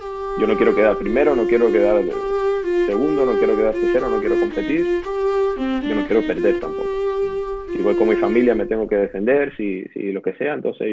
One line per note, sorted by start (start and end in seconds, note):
0.00 1.04 G4
1.04 2.10 F4
2.11 2.63 G4
2.63 2.90 F4
2.91 3.71 G4
3.73 3.98 F4
3.98 4.24 G4
4.24 4.50 F4
4.51 4.76 D#4
4.76 5.03 F4
5.04 5.57 G4
5.57 5.82 C4
5.82 6.08 D4
6.09 6.36 D#4
6.36 6.61 F4
6.61 7.67 G4
7.67 8.74 F4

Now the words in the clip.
yo no quiero quedar primero, no quiero quedar segundo, no quiero quedar tercero, no quiero competir, yo no quiero perder tampoco. Mm. Si voy con mi familia me tengo que defender, si, si lo que sea, entonces